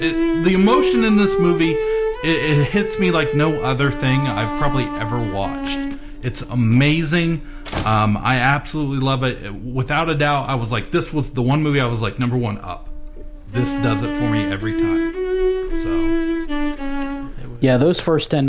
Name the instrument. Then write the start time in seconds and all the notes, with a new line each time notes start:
viola
0.00 E4
0.55 F#4
1.07 G4
1.63 A4
2.14 B4
2.70 A4
3.79 D4
5.41 C#4
5.95 D4
13.52 C#4
14.03 D4
14.61 E4
15.13 F#4
15.70 E4
16.48 D4
16.77 C#4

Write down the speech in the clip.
it, the emotion in this movie. It, it hits me like no other thing I've probably ever watched. It's amazing. Um, I absolutely love it. Without a doubt, I was like, this was the one movie I was like number one up. This does it for me every time. So Yeah, those first 10